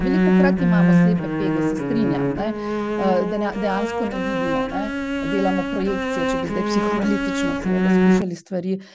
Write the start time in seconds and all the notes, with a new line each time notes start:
0.00 F#3
0.58 F3
1.18 D#3
1.78 C#3
2.35 G#3
3.52 A#3
4.11 C4
4.70 C#4
5.86 C4
6.48 G#3
7.02 C#4
7.64 F#3